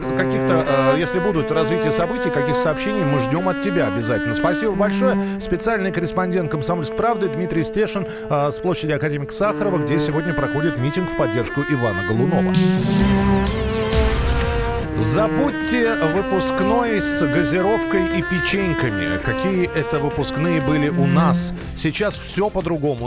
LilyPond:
\new Staff \with { instrumentName = "cello" } { \time 4/4 \tempo 4 = 89 c4 c'8 b8 a4 b4 | c'4 cis'4 d'4 g4 | a1~ | a2 d4 d'4 |
e'4 f'4 fis4 g4 | a4 ais4 dis4 dis'8 d'8 | c'4 d'4 e'4 f'8 e'8 | d'8 c'8 ais4 c'4 f4 | }